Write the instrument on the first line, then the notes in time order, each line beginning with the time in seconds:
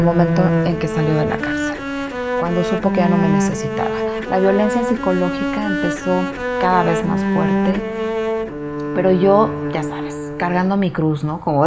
cello
0.00 E3
0.70 A3
1.39 D4
1.78 C#4
2.10 B3
2.47 A3
2.83 G3
3.52 A3
4.25 B3
4.96 C#4
5.62 D4
5.99 C#4
6.36 B3
6.70 A3
7.04 G3
7.76 A3
8.49 D3